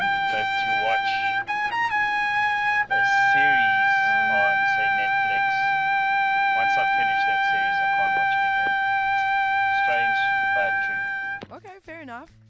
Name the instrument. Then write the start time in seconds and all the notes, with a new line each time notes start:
trumpet
0.00 G5
1.47 G#5
1.71 A#5
1.90 G#5
2.89 G5